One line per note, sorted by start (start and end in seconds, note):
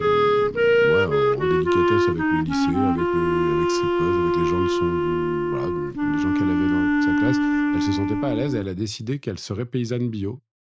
0.00 0.50 G#4
0.54 1.08 A#4
1.08 1.35 G#4
1.37 1.63 F#4
1.63 2.15 F4
2.15 2.42 D#4
2.47 2.71 C#4
2.71 2.96 C4
2.96 5.93 F4
5.95 8.64 D4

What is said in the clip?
en, en délicatesse avec le lycée, avec le, avec ses potes, avec les gens de son, voilà, les gens qu'elle avait dans sa classe. Elle se sentait pas à l'aise. Et elle a décidé qu'elle serait paysanne bio